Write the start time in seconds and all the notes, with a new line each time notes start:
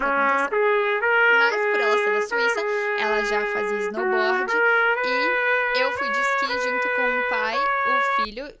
0.00 C#4
0.51 G#4
1.01 A#4
1.51 G#4
2.30 A#4
2.55 G#4
3.97 F#4
4.47 A#4
4.96 B4
5.96 C#5
6.48 B4
7.52 C#5